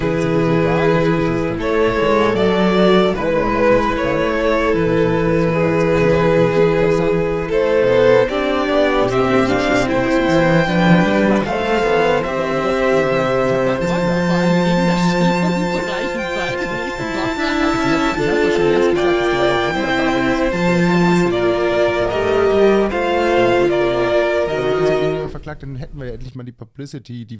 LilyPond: <<
  \new Staff \with { instrumentName = "violin" } { \time 4/4 \tempo 4 = 76 b'2 cis''4 d''4 | b'4 cis''4 b'2~ | b'4. c''4 d''4 e''8 | f''8 g''2 f''4 e''8~ |
e''4. a''2~ a''8~ | a''8 g''8 a''2. | g''2 a''4 d''4 | dis''4 f''4 d''4 dis''4 | }
  \new Staff \with { instrumentName = "violin" } { \time 4/4 gis'2 a'2 | b'4. a'4. gis'4~ | gis'4. a'4 g'4.~ | g'8 c''4 b'4 c''4.~ |
c''1~ | c''2 e''4 a'4 | d''4 c''2 ais'4~ | ais'4 c''4 ais'2 | }
  \new Staff \with { instrumentName = "viola" } { \time 4/4 e'2. fis'4 | e'1~ | e'2~ e'8 d'4 c'8 | d'8 e'4 d'4 a'4 g'8~ |
g'4. f'2~ f'8~ | f'2 e'4 f'4~ | f'4 e'4 f'2 | g'4 f'2 fis'4 | }
  \new Staff \with { instrumentName = "cello" } { \time 4/4 e2 a8 gis8 fis4 | gis4 a4 e2~ | e4. a8 b8 c'8 b8 c'8~ | c'4 e8 f8 g8 a8 b8 c'8~ |
c'8 c4 f2~ f8 | f'4. e'8 d'8 cis'8 d'8 c'8 | ais4 c'4 f4 ais4 | a8 g8 a4 ais4 dis4 | }
>>